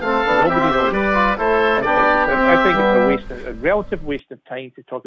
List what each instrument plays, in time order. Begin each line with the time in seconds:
0.00 bassoon A3, trombone C4, oboe F5
0.06 oboe A4
0.25 bassoon B3, trombone D4
0.45 bassoon C4, trombone E4, oboe G4 E5
0.59 trombone F4
0.69 trombone G4, oboe C5
0.91 bassoon G3, oboe B4 D5
1.13 trombone F4
1.36 bassoon A3, trombone E4, oboe A4 C5
1.81 bassoon B3, trombone D4, oboe G4 D5
2.29 bassoon C4, trombone C4, oboe E5
2.73 bassoon G3, trombone B3